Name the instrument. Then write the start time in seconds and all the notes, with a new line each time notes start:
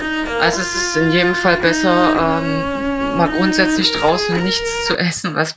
cello
0.00 D#4
0.26 A#3
0.52 F4
1.63 D#4
2.18 C#4
3.26 D#4
3.82 A#4
4.09 G#4
4.39 A#4